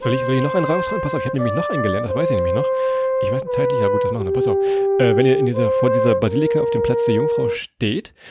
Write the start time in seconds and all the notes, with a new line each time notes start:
0.00 C5
1.38 D5
2.08 C5
3.45 B4
4.16 G4
5.52 C5
6.22 A#4